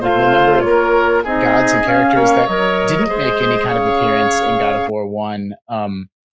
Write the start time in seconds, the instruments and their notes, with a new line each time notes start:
0.00 bassoon A3, clarinet F4, oboe C5, flute F5
0.60 bassoon A#3, flute C#5
0.67 oboe A#4
1.24 bassoon C4, clarinet D#4, oboe G#4, flute D#5
1.83 bassoon C#4, clarinet C#4, flute F5
2.15 bassoon A#3, oboe C#5
2.46 bassoon F#3, clarinet A#4, flute D#5
3.07 bassoon G#3, clarinet G#4, oboe C5
3.67 bassoon C#3, oboe C#5, flute F5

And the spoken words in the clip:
Like the number of gods and characters that didn't make any kind of appearance in God of War One, um,